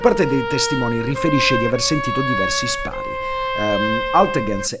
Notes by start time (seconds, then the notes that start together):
0.00 A#4
1.14 C5
1.73 C#5
2.91 C5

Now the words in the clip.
parte dei testimoni riferisce di aver sentito diversi spari. Um, Altegens